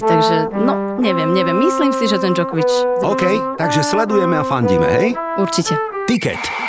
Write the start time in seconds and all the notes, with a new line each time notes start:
0.00 A3
0.50 G3
1.03 C4
2.55 B3
3.07 C4
3.59 D4
4.07 C4
4.62 B3
5.13 E4
5.65 A4
5.92 G4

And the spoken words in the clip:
Takže no, neviem, neviem. Myslím si, že ten Djokovic. OK, takže sledujeme a fandíme, hej? Určite. Tiket.